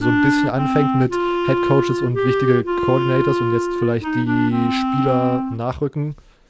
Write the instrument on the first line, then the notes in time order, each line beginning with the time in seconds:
clarinet
0.00 D4
0.54 C4
1.08 F4
2.12 G4
2.63 F4
4.00 D#4
4.25 D4
4.49 C4